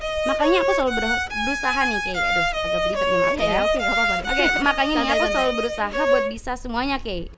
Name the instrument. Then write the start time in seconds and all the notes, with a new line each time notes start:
violin
0.00 D#5
0.41 C#5
0.87 F#5
1.29 G#5
2.13 F5
2.53 D#5
2.94 C#5
3.38 D#5
3.79 F5
4.24 F#5
4.63 D#5
5.92 C#5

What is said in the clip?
Makanya aku selalu berusaha nih kayak, aduh agak belibet nih maaf Eh, ya. oke nggak apa-apa nih. Oke, makanya nih aku santai. selalu berusaha buat bisa semuanya, Kay.